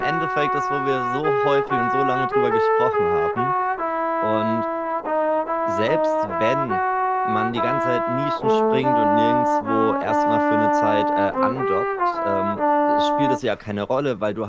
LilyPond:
\new Staff \with { instrumentName = "trombone" } { \time 4/4 \tempo 4 = 143 fis'2. gis'4 | fis'4. gis'8 a'4 gis'4 | fis'4 e'2. | dis'4 e'4 dis'4 e'4 |
fis'2 e'2 | a4 d'2 cis'4 | d'2. c'8 g'8~ | g'8 f'8 e'4 d'2 | }